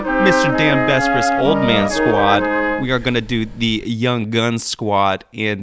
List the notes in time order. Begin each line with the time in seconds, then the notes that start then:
0.00 D#4 G4 C5
0.06 C4
0.49 G#4 D#5
0.96 C#4 F5
1.43 G3 A#4 D#5
1.67 A#3
1.89 D#3 D#4 G#4 C#5
2.15 G4
2.37 G#3 G#4 C5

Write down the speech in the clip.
Mr. Dan Bespris' Old Man Squad, we are going to do the Young Gun Squad and